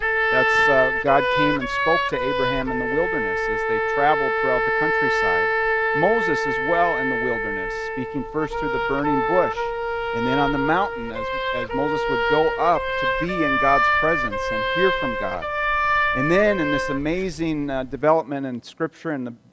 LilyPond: \new Staff \with { instrumentName = "oboe" } { \time 4/4 \tempo 4 = 113 a'2 b'4 cis''4 | b'4 a'2.~ | a'1~ | a'1 |
ais'4 a'4 ais'2~ | ais'4 c''4 ais'2 | c''4 d''2 c''4~ | c''4 d''2 c''4 | }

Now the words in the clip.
That's uh, God came and spoke to Abraham in the wilderness as they traveled throughout the countryside. Moses as well in the wilderness, speaking first through the burning bush and then on the mountain, as, as Moses would go up to be in God's presence and hear from God. And then in this amazing uh, development in Scripture and the